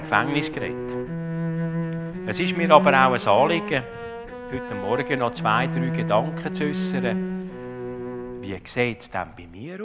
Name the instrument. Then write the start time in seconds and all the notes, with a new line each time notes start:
cello
0.00 D#3
0.52 B2
1.07 E3
2.12 F#3
3.19 G#3
3.75 A#3
4.29 B3
5.36 E3
6.43 F#3
7.49 B2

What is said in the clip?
Gefängnis geredet. Es ist mir aber auch ein Anliegen, heute Morgen noch zwei, drei Gedanken zu äußern. Wie sieht es denn bei mir